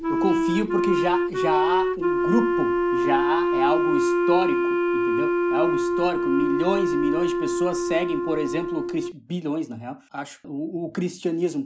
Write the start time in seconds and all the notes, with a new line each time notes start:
0.00 E4
0.66 F4
1.30 F#4
1.99 F4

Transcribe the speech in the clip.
Eu confio porque já, já há um grupo, já há, é algo histórico, entendeu? É algo histórico. Milhões e milhões de pessoas seguem, por exemplo, bilhões na real, acho, o, o cristianismo.